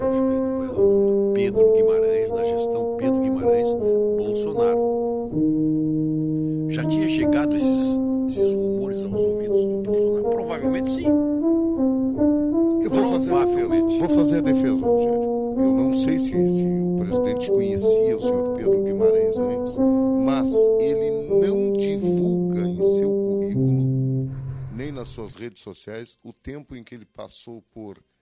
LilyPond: \new Staff \with { instrumentName = "tuba" } { \time 4/4 \tempo 4 = 79 c'4 g4 a4 ais4 | c'8 ais8 gis4 ais4 dis4~ | dis4 dis'8 d'8 c'4 g4 | gis8 g8 gis8 ais8 c'8 d'8 e'8 c'8 |
d'8 e'8 c'8 f'8 e'8 d'8 c'8 ais8~ | ais8 c'4 f4 b8 g8 a8 | b8 g8 a8 b8 c'4 a4 | g4 f4 g4 c4 | }